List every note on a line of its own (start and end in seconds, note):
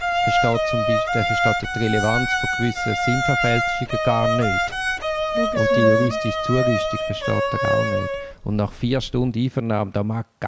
0.00 0.54 F5
0.54 1.07 D#5
1.07 1.62 F5
1.64 2.74 F#5
2.74 3.85 F5
3.89 4.41 D#5
4.41 4.69 F5
4.71 4.99 F#5
5.01 5.55 D#5
5.55 6.10 C#5
6.10 7.21 D#5
7.21 8.32 C#5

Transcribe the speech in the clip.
versteht zum Beispiel, der versteht die Relevanz von gewissen Sinnverfälschungen gar nicht. Logisch Und die juristische Zurüstung versteht er auch nicht. Und nach vier Stunden Einvernahme, da mag